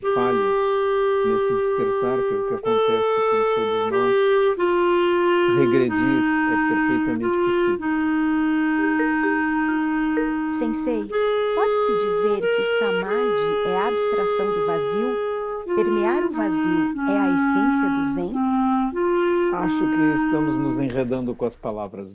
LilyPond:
\new Staff \with { instrumentName = "clarinet" } { \time 4/4 \tempo 4 = 92 g'1 | a'2 g'4 f'4~ | f'4 dis'2 f'4 | dis'1~ |
dis'4 gis'2 ais'4 | gis'1 | f'4 dis'4 cis'2 | c'4 f'4 dis'2 | }